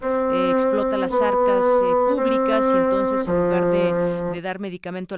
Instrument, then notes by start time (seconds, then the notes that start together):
bassoon
0.01 C4
1.10 B3
2.16 C4
3.26 F3